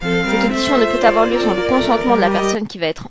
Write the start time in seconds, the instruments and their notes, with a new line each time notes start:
0.00 cello F3, viola C4, violin A4 F5
0.24 cello G3, violin A#4
0.50 cello A3, violin C5 E5
0.76 viola F4
1.00 cello A#3, violin D5
1.29 cello C4, violin A#4
1.42 violin A4
1.55 cello A#3, violin A#4
1.76 cello A3
2.07 cello G3, viola G4
2.31 violin D#5